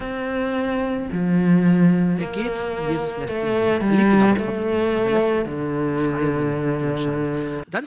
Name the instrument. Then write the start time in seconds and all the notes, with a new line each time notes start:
cello
0.00 C4
1.12 F3
2.18 A#3
3.27 A3
3.80 G3
4.37 A3
5.45 D3